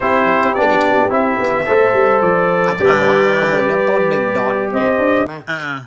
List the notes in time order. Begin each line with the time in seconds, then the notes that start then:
0.00 C4 E4 G4 C5
0.54 B3 D4 D5
1.09 C4 E4 E5
1.39 B3
1.65 A3 A4 C5
1.93 G3
2.21 F3 D5
2.78 G3 G4 B4
4.72 C4 C5 D#5
4.98 D4